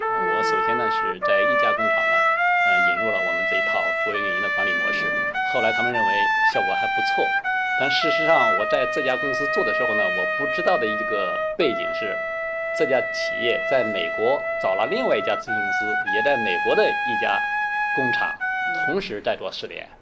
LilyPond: \new Staff \with { instrumentName = "trumpet" } { \time 4/4 \tempo 4 = 101 a'2 d''4 e''4 | f''4 e''2 d''4~ | d''4 fis''4 a''4 g''4~ | g''8 fis''4 e''4 dis''4.~ |
dis''2.~ dis''8 e''8~ | e''1~ | e''2 fis''4 gis''4~ | gis''2. fis''4 | }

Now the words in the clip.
我首先呢是在一家工厂呢，呃，引入了我们这一套卓越运营的管理模式。后来他们认为效果还不错，但事实上我在这家公司做的时候呢，我不知道的一个背景是。这家企业在美国找了另外一家咨询公司，也在美国的一家工厂同时在做试点。